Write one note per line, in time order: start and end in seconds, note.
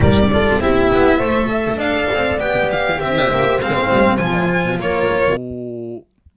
0.00 0.58 G3
0.00 0.29 G4
0.00 0.31 A#4
0.00 0.60 D5
0.32 0.60 F4
0.32 0.61 A4
0.58 0.88 C4
0.58 1.19 E4
0.58 1.17 G4
0.58 1.79 E5
0.93 1.20 B3
1.17 1.77 A3
1.17 2.39 A4
1.17 1.47 C5
1.48 1.78 E5
1.77 2.07 D4
1.77 2.98 D5
1.77 2.39 F5
2.13 2.38 C4
2.38 2.98 B3
2.38 3.60 G4
2.38 2.69 G5
2.71 3.00 F5
3.00 3.30 C4
3.00 4.81 C5
3.00 3.60 E5
3.31 3.61 A#3
3.60 3.89 G#3
3.60 4.18 C4
3.60 4.17 F5
3.89 4.19 G3
4.17 4.79 F3
4.17 5.37 F4
4.17 4.77 G#5
4.79 5.37 A#3
4.79 5.37 A#4
4.79 5.37 C#5